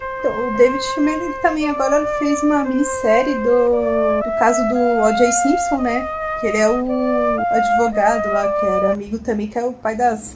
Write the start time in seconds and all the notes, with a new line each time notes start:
0.00 C5
1.59 D5
2.64 C5
3.71 D5
4.20 E5
4.72 F5
5.77 D#5
6.88 D5
7.37 F5
7.91 D#5
8.42 D5